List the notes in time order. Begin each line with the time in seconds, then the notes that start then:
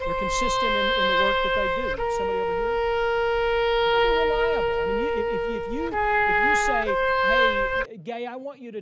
0.00 C5
1.97 A#4
5.91 G#4
6.86 C5